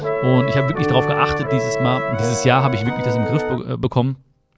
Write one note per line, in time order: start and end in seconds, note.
0.00 0.71 A3
0.00 0.74 E4
0.00 0.72 C#5
0.00 0.75 E5
0.72 1.43 D3
0.72 1.41 F#4
0.72 1.42 A4
0.72 1.46 D5
1.41 2.15 A3
1.41 2.84 E4
1.41 2.85 C#5
1.47 2.13 E5
2.13 2.87 A#3
2.13 3.56 F#5
2.87 3.58 B3
2.87 3.58 D#4
2.87 3.22 B4
3.22 3.57 A4